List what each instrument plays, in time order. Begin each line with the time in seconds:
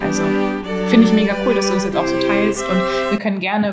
0.00 cello G3, viola B3, violin D4 G4
0.62 cello F#3, viola D4, violin A4 D5
1.28 cello G3, viola G4, violin B4
1.90 cello C3, viola E4, violin G4 C5
2.54 cello C4, viola G4, violin C5 E5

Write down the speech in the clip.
Also finde ich mega cool, dass du das jetzt auch so teilst und wir können gerne